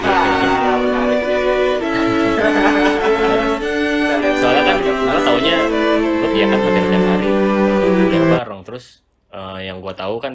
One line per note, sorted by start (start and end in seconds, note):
0.00 0.59 A#3
0.00 0.60 C#4
0.00 1.20 F#4
0.00 0.60 F#5
0.59 1.79 B3
0.59 1.20 B3
0.59 1.82 D5
1.20 1.79 F#4
1.20 1.79 B4
1.79 2.40 C#4
1.79 2.39 E4
1.79 4.19 A4
1.79 2.42 E5
2.40 3.00 D4
2.40 2.99 F#5
2.99 3.60 A3
2.99 3.61 C#4
2.99 3.59 E5
3.60 4.80 D4
3.60 4.19 D4
3.60 4.21 F#5
4.19 4.79 B3
4.19 5.40 G4
4.19 4.81 G5
4.80 5.10 C4
4.80 5.11 C4
4.80 5.71 E5
5.12 5.40 B3
5.12 5.41 D4
5.40 6.30 A3
5.40 6.61 E4
5.40 5.69 C5
5.69 5.99 B4
5.69 6.02 D5
6.01 7.21 A4
6.01 7.21 C5
6.32 6.62 G3
6.61 7.21 F#3
6.61 7.81 D4
7.21 7.81 G3
7.21 8.39 G4
7.21 8.10 B4
7.81 8.11 F#3
7.81 8.39 E4
8.10 8.39 E3
8.10 8.39 C5